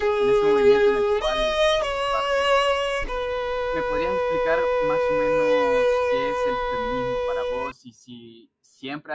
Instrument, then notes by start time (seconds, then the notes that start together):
violin
0.00 G#4
1.21 D#5
1.81 C#5
3.08 B4